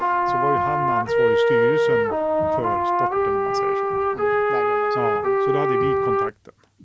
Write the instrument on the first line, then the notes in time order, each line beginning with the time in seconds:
trombone
0.00 F4
1.05 A#4
2.10 D#4
2.62 F4
3.11 G4
4.18 G#4
5.23 G4